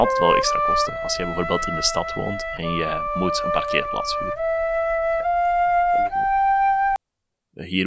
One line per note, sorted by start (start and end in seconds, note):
0.02 0.43 C5
0.43 0.85 D5
0.85 2.59 E5
2.62 4.36 D5
4.36 5.22 E5
5.22 6.09 F5
6.09 6.96 G5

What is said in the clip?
altijd wel extra kosten. Als jij bijvoorbeeld in de stad woont en je moet een parkeerplaats huren. Dat begint. Hier